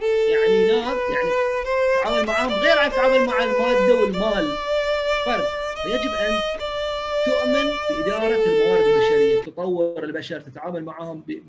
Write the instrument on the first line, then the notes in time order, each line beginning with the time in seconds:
violin
0.00 A4
0.84 B4
1.64 C5
2.05 D5
2.26 E5
2.48 D5
2.91 C5
3.27 B4
4.13 D5
5.75 D#5
6.59 D5
8.20 A4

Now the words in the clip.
يعني ناس يعني تعامل معهم غير عن التعامل مع المادة والمال. فرق. فيجب أن تؤمن بإدارة الموارد البشرية تطور البشر تتعامل معهم